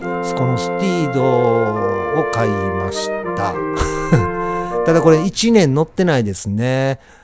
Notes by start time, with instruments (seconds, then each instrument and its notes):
0.00 tuba F3, trombone C4, horn A4, trumpet F5
1.17 tuba A3, trombone F4, horn C5
1.74 tuba A#3, horn A#4, trumpet D5
2.06 tuba A3
2.38 tuba G3
2.92 trombone D#4, trumpet D#5
3.23 tuba F3, trombone F4, trumpet D5
3.52 tuba D#3, trombone G4, trumpet C5
4.11 tuba F3, trombone F4, horn A4
4.69 tuba A#3, horn A#4, trumpet D5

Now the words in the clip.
このスティードを買いました。ただこれ1年乗ってないですね。